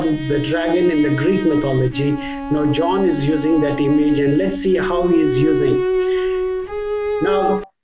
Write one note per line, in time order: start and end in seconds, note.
0.00 1.90 D#4
1.92 4.75 C#4
4.75 6.66 F#4
6.67 7.62 G#4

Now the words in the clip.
the, the dragon in the Greek mythology. Now John is using that image and let's see how he's using. Now,